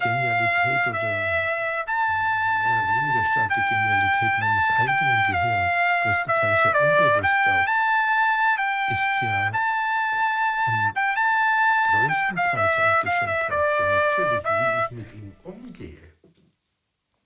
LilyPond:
\new Staff \with { instrumentName = "trumpet" } { \time 4/4 \tempo 4 = 129 f''2 e''2 | a''2.~ a''8 g''8~ | g''4. a''4 g''4 f''8~ | f''4. e''4 d''4 g''8~ |
g''8 a''2 g''4.~ | g''8 a''2. g''8 | a''2 g''8 f''8 e''4 | f''8 e''8 d''2 e''4 | }